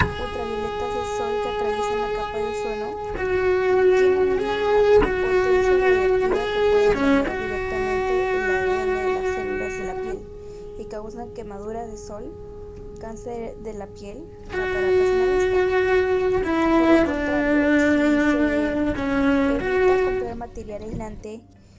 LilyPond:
\new Staff \with { instrumentName = "cello" } { \time 4/4 \tempo 4 = 95 gis'1~ | gis'4 fis'2 gis'4 | fis'2 gis'4 cis'8 fis'8~ | fis'1 |
gis'1~ | gis'2. fis'4~ | fis'2 e'4 d'4~ | d'2 cis'4 fis'4 | }